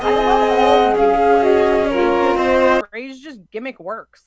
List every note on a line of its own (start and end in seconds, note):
0.00 0.95 C4
0.00 1.39 G#4
0.00 0.94 D#5
0.00 0.48 G#5
0.48 0.95 F#5
0.95 2.35 C#4
0.95 1.90 G#4
0.95 1.43 F5
1.39 1.86 F#4
1.39 1.87 D#5
1.87 2.81 F4
1.87 2.37 A#4
1.87 2.34 C#5
2.35 2.81 C4
2.35 2.81 C5
2.35 2.81 D#5